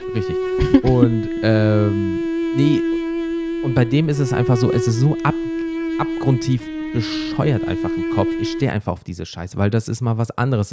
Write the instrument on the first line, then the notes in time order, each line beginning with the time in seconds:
viola
0.00 F#4
0.82 E4
4.13 F#4
4.93 E4
6.59 D#4
7.40 E4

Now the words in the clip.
Richtig. Und ähm, nee, und bei dem ist es einfach so, es ist so ab, abgrundtief bescheuert einfach im Kopf. Ich stehe einfach auf diese Scheiße, weil das ist mal was anderes.